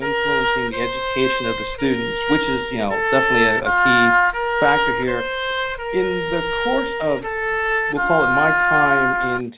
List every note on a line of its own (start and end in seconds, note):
0.00 0.72 A#4
0.72 1.78 C5
1.78 2.86 A#4
2.89 3.61 A4
3.64 4.33 F4
4.33 5.05 A#4
5.06 5.77 C5
5.77 7.22 A#4
7.23 7.95 A4
7.95 9.40 F4